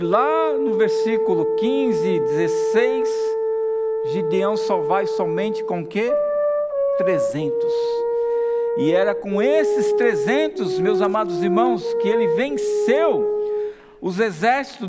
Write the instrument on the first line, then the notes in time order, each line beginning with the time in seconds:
horn
0.00 A4
6.06 D5
6.70 C#5
7.37 A#4
9.27 G#4
10.53 F#4
11.17 F4
11.81 A#4
12.47 G#4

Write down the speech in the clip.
lá no versículo 15, 16, Gideão só vai somente com que? 300. E era com esses 300, meus amados irmãos, que ele venceu os exércitos